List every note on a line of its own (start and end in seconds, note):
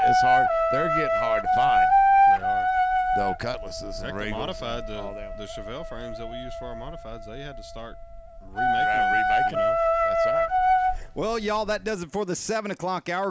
0.00 0.47 F#5
0.47 1.42 E5
1.43 1.90 F#5
1.90 2.37 G5
2.41 3.34 F#5
3.34 8.54 E5
8.54 9.49 F#5
9.53 10.47 E5
10.47 10.95 F#5